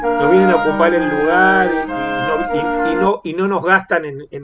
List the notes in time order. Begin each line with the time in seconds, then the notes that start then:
0.00 A#3 D4 A#4 F5
0.35 G#3
0.64 G3 D#4 G5
0.91 F3 G#4
1.25 D#3 A#4
1.56 G4
1.86 G#3 C5 F5
2.48 A#3 D4 A#4
2.77 F4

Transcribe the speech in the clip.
nos vienen a ocupar el lugar y, no, y, no, y no nos gastan en,